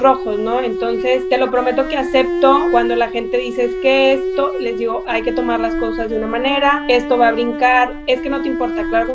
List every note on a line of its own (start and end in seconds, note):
0.00 1.53 F#4
1.53 2.00 D#4
2.00 3.01 F4
3.04 5.08 F#4
5.09 6.08 E4
6.08 8.11 D4
8.14 9.14 E4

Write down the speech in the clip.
rojos, ¿no? Entonces, te lo prometo que acepto cuando la gente dice es que esto, les digo, hay que tomar las cosas de una manera, esto va a brincar, es que no te importa, claro que